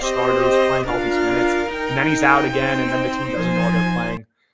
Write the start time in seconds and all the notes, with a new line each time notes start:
0.00 C4 G4 C5 D#5
0.84 D4 F4 A#4 F5
1.67 D#4 G5
2.51 C4 C5
3.36 F3 G#5